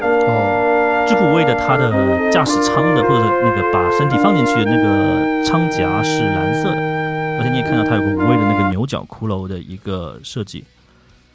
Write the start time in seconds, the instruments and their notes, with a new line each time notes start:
0.00 tuba A#3, trombone D4, horn A#4, trumpet F5
1.65 horn A4
1.90 tuba C4, trombone D#4, horn G4, trumpet D#5
2.17 horn A4
2.44 tuba D4, trombone F4, horn A#4, trumpet D5
2.74 tuba D#4
3.02 tuba F4, trumpet C5
3.28 horn C5
3.56 horn A4
4.10 tuba D4, horn A#4, trumpet F5
4.64 trombone D#4, tuba D#4, trumpet G5
5.72 tuba D#3
7.65 tuba D#4
8.16 tuba D4, trombone F4, trumpet F5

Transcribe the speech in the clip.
哦，智库无畏的它的驾驶舱的或者是那个把身体放进去的那个舱夹是蓝色的，而且你也看到它有个无畏的那个牛角骷髅的一个设计。